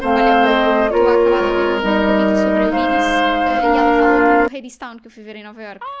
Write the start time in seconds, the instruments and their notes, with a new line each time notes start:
0.00 bassoon A3, clarinet C4, oboe C5, flute F5
0.45 flute D#5
0.89 bassoon A#3, clarinet F4, oboe A#4, flute C#5
1.39 bassoon G#3
1.81 bassoon G3, clarinet D#4, flute D#5
2.69 bassoon G#3, oboe C5, flute F5
3.60 bassoon A#3, clarinet D4, oboe A#4
4.03 oboe F4